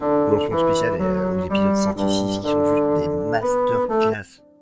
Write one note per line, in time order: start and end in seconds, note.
0.00 0.49 D3
0.50 0.98 E3
0.98 1.47 F#3
1.49 1.94 G3
1.94 2.43 G2
2.43 3.40 D3
3.40 3.88 B3
3.88 4.12 A3